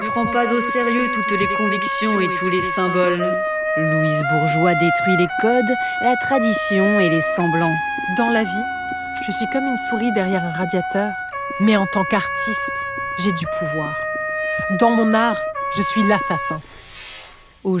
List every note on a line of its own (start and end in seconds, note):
0.00 3.16 C#5
3.18 4.22 D#5
4.22 5.27 F5
5.28 6.33 F#5
6.33 7.38 D#5
7.39 8.43 G#5
8.43 11.32 F#5
11.32 13.42 C#5
13.44 15.54 D#5
15.54 16.59 C#5